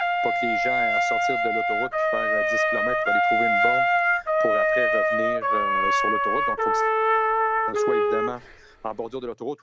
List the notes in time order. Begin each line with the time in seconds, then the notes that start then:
0.00 F5
1.92 D#5
3.05 F5
4.26 D#5
5.41 C#5
6.57 A4
7.74 G#4